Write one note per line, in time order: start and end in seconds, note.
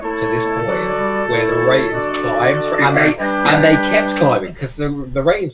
0.00 0.65 A3
0.00 0.64 E4
0.00 3.17 A4
0.00 0.63 C#5
0.65 0.96 F#3
0.65 1.30 F#4
0.65 1.29 D5
0.97 1.26 G3
1.26 1.90 A3
1.26 1.90 E4
1.26 1.92 C#5
1.90 3.17 D3
1.90 3.17 F#4
1.90 3.17 D5
3.17 4.45 G3
3.17 4.44 D4
3.17 4.44 G4
3.17 4.43 B4